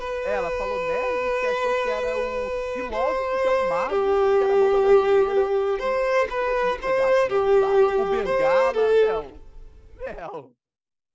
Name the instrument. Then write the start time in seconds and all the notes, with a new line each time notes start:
violin
0.00 B4
2.93 C5
3.88 G4
5.79 C5
6.29 B4
6.81 C5
7.28 G4
8.25 C5
8.73 A4